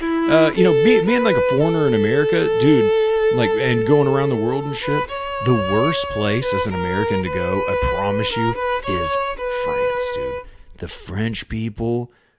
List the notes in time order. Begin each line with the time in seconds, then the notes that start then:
0.00 E4
0.55 A4
1.06 B4
1.59 A4
4.81 B4
5.08 C#5
6.41 B4
6.70 A#4
7.24 B4
8.30 A#4
8.55 B4
8.83 C#5
9.37 B4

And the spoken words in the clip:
uh, you know, be, being like a foreigner in America, dude, like and going around the world and shit, the worst place as an American to go, I promise you, is France, dude. The French people